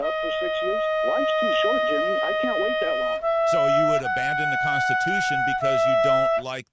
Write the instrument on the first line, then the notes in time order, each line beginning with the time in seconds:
clarinet
0.00 D#5
3.21 E5
4.02 F#5
5.60 E5